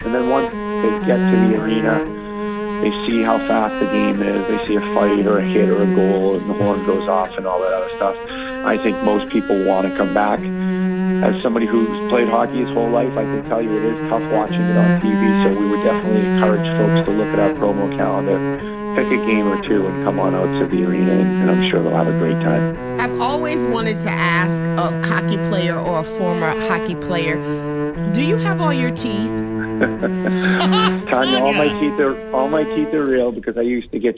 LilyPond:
\new Staff \with { instrumentName = "cello" } { \time 4/4 \tempo 4 = 58 ais8 gis8 fis8 dis8 gis4 cis'8 c'8 | ais8 gis8 fis4 gis4 ais4 | c'4 cis'4 fis4 gis4 | cis4 dis4 f8 g8 gis8 fis8 |
e8 dis8 cis4 gis4 cis4 | fis4 e4 b,4 e4~ | e4 a4 d4 e4 | a,4 fis4 gis4 a4 | }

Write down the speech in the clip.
And then once they get to the arena they see how fast the game is. They see a fight or a hit or a goal, and the horn goes off and all that other stuff. I think most people want to come back. As somebody who's played hockey his whole life, I can tell you it is tough watching it on TV. So we would definitely encourage folks to look at our promo calendar, pick a game or two, and come on out to the arena, and, and I'm sure they'll have a great time. I've always wanted to ask a hockey player or a former hockey player, do you have all your teeth? Tanya, all my teeth are all my teeth are real because I used to get